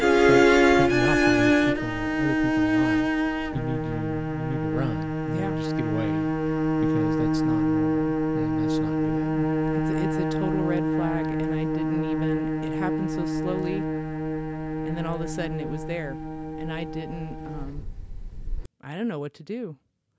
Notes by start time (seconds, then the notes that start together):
0.00 C#4 F4 G#4 F5
0.88 D4 A#4 G#5
1.76 D#4 G5
3.54 D#3